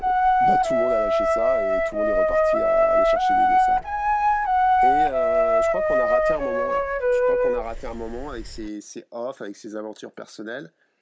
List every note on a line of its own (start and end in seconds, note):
0.00 0.63 F#5
0.63 1.91 E5
1.91 2.54 D#5
2.54 3.15 E5
3.15 3.79 F#5
3.84 4.45 G#5
4.45 5.09 F#5
5.11 5.73 E5
5.73 6.37 D#5
6.37 7.00 C#5
7.00 7.64 B4